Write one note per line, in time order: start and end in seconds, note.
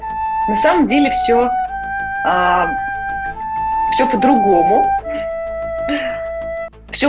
0.00 0.83 A5
0.87 1.67 F#5
1.67 3.33 G5
3.34 4.17 A5
4.17 5.01 G5
5.02 6.68 E5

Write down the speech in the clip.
На самом деле все а, все по-другому. Все